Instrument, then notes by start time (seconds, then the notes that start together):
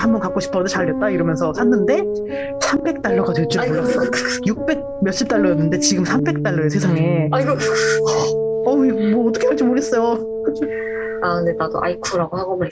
tuba
0.01 C#4
0.78 C4
1.55 G#3
2.28 C#4
3.06 A#3
3.79 B3
4.56 C#4
5.32 D4
6.07 D3
7.58 A3